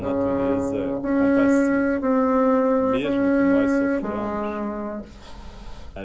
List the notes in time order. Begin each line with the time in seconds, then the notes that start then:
0.00 C#3
1.02 C#4
2.01 C4
3.02 C#4
4.02 G#3